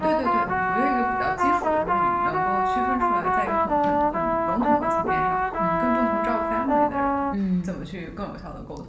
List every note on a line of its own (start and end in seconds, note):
0.00 0.23 D#4
0.25 0.47 F4
0.49 1.38 F#4
1.38 1.61 F4
1.63 1.86 D#4
1.87 2.33 F4
2.33 3.00 F#4
3.00 3.22 F4
3.23 3.46 F#4
3.46 3.68 E4
3.68 4.13 D4
4.13 4.59 E4
4.63 4.81 D4
4.81 5.04 E4
5.07 5.53 F#4
5.54 6.68 E4
6.68 6.91 D4
6.91 7.36 C#4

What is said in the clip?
对对对，我觉得一个比较基础的就是你能够区分出来，在一个很很很笼统的层面上，跟不同 job family 的人，嗯，怎么去更有效的沟通。